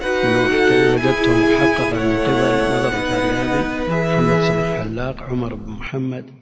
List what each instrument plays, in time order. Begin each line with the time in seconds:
0.00 cello D#4, viola F#4, violin B4 F#5
0.51 violin A4
0.96 cello E4, viola E4, violin G#4 G#5
1.92 cello A3, violin C#5 F#5
2.91 cello B3, viola D#4, violin B4
3.86 cello E3, viola G#4, violin E5